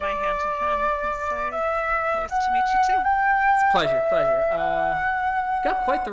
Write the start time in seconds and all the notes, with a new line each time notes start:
0.00 D5
1.51 E5
2.29 F#5
3.03 G5
3.81 E5
4.57 F#5